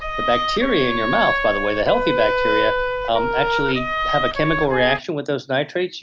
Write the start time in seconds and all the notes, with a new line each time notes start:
0.00 D#5
0.60 C#5
1.86 B4
3.14 A#4
3.74 D#5
4.34 C#5
4.70 G#4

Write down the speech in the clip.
The bacteria in your mouth, by the way, the healthy bacteria, um, actually have a chemical reaction with those nitrates.